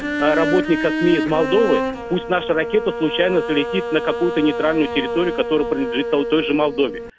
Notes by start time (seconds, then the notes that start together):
0.00 D4
0.64 D#4
1.29 C4
1.93 A#3